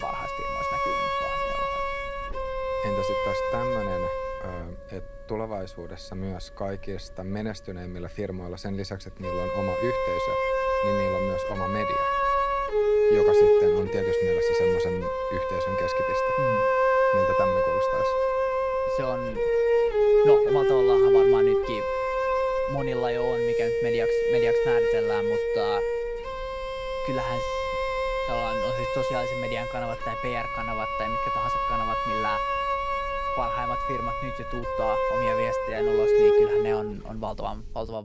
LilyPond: \new Staff \with { instrumentName = "viola" } { \time 4/4 \tempo 4 = 52 cis''2 c''2 | cis''1 | c''2 cis''4 gis'4 | ais'4 c''2.~ |
c''8. ais'8 gis'8 g'4 c''4 ais'16~ | ais'2~ ais'8. c''4~ c''16~ | c''2 cis''2~ | cis''2 c''4 gis'4 | }